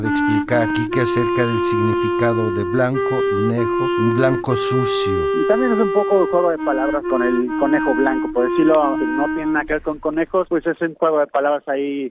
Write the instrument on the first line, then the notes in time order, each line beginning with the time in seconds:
clarinet
0.00 D4
0.45 D#4
0.88 F4
2.91 G4
3.54 F4
4.46 G4
6.54 D#4
7.00 F4
7.44 D#4
8.33 F4
8.76 D#4